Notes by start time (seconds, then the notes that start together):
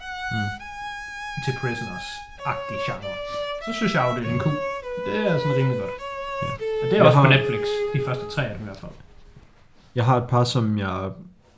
0.00 F#5
0.59 G#5
2.38 C#5
3.02 D5
3.61 E5
4.22 C#5
4.82 B4
5.98 C#5
6.58 A4
7.20 G#4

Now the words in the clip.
Mm. til Prisoners-agtig genre, så synes jeg afdeling Q, det er sådan rimelig godt. Ja. Og det er Jeg også på har- Netflix, de første tre af dem i hvert fald. Jeg har et par, som jeg